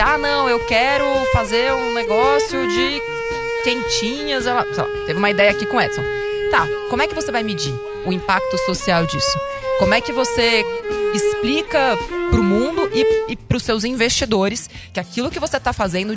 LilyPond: \new Staff \with { instrumentName = "violin" } { \time 4/4 \tempo 4 = 144 ais'2 c''4. ais'8~ | ais'4 a'4 f'4 ais'4~ | ais'2 gis'2~ | gis'1~ |
gis'1 | c''4 cis''2 c''4 | ais'2 gis'2 | ais'4 f'4. g'8 a'4 | }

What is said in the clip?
Ah, não, eu quero fazer um negócio de quentinhas. Sei lá, sei lá, teve uma ideia aqui com o Edson. Tá, como é que você vai medir o impacto social disso? Como é que você explica para o mundo e, e para os seus investidores que aquilo que você está fazendo